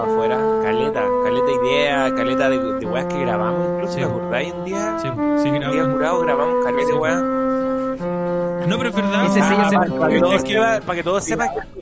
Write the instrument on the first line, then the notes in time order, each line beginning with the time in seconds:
bassoon
0.00 A3
0.92 B3
1.88 C4
2.83 F3
4.70 E4
5.16 D4
5.63 C4
6.08 B3
7.03 C4
7.98 F3
8.91 G3
9.86 C3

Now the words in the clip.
afuera. Caleta, caleta idea, caleta de, de weas que grabamos incluso, Sí. ¿te acordáis un día? sí, po, sí, un grabo- día curado grabamos caleta Sí. de weas. No, pero es verdad. Ah, se para, que todos Es que- sepan, para que todos sepan que